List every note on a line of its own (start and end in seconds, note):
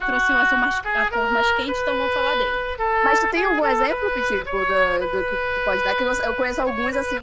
0.00 0.83 F#4
0.83 1.11 G#4
1.11 1.66 A#4
1.67 2.78 B4
2.78 3.34 A4
3.35 3.61 G#4
3.61 3.89 A4
3.89 4.44 B4
4.45 5.00 C#5
5.00 6.65 B4
6.65 6.92 C#5
6.92 7.19 B4